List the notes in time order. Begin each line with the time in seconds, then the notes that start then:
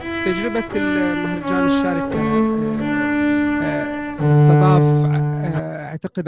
0.00 E4
0.72 D4
1.41 C#4
2.13 A3
2.80 D4
4.19 D3